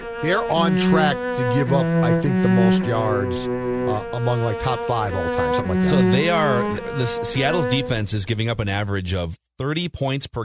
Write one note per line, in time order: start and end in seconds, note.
0.00 0.55 A#3
0.55 1.09 F#3
1.09 1.65 B3
1.67 2.23 E3
2.25 2.81 F#3
2.82 3.95 B2
3.96 5.09 A#3
5.09 5.64 B3
5.64 6.20 F#3
6.20 6.76 G#3
6.77 7.33 A#3
7.36 7.92 B3